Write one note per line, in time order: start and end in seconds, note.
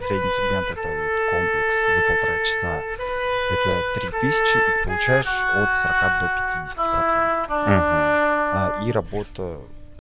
0.00 0.75 B4
0.75 2.98 A4
2.98 4.11 B4
4.11 4.86 A4
4.87 5.24 G#4
5.24 6.74 F#4
6.76 7.48 E4
7.48 8.98 D4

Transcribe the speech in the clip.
средний сегмент— это вот комплекс за полтора часа. Это 3000, и ты получаешь от 40 до 50 процентов. Мгм. А, и работа,